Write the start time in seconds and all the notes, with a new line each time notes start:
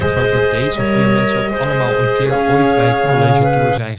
0.00 G#3 G#4 C5 D#5
0.75 G3 A#4 C#5
1.50 G#3 G#4 C5
2.29 C#4 C#5 F5
3.04 C#3
3.42 B4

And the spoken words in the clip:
Ik geloof dat deze vier mensen ook allemaal een keer ooit bij College Tour zijn